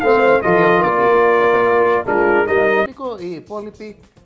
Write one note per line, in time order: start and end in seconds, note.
0.00 0.43 A3
0.00 0.43 C4
0.00 0.43 C5
0.00 0.41 F5
0.42 0.82 F3
0.42 2.05 F4
0.42 0.83 A4
0.42 0.82 D#5
0.82 2.05 A#3
0.82 2.05 A#4
0.82 2.05 D5
2.05 2.47 G#3
2.05 2.46 D4
2.05 2.45 F4
2.05 2.46 A#4
2.45 2.86 G3
2.45 2.86 D#4
2.45 2.86 A#4
2.45 2.86 D#5